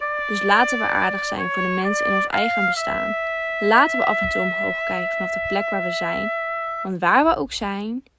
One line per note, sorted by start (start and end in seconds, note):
0.00 1.37 D5
1.37 1.83 C#5
1.83 2.29 D5
2.31 2.76 F5
2.76 6.91 E5